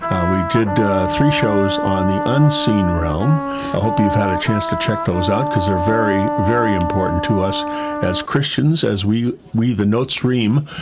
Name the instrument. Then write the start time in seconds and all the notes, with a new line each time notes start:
trombone
0.01 E4
0.66 D4
3.18 C#4
3.80 D4
4.46 E4
5.10 D4